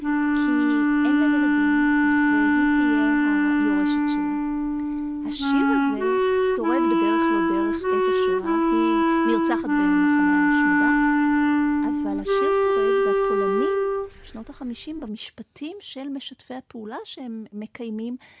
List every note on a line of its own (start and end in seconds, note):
0.00 5.36 D4
5.37 5.97 C#4
5.97 6.58 F#4
6.60 7.79 E4
7.79 8.40 F#4
8.42 9.63 E4
9.63 12.23 D4
12.24 14.08 G4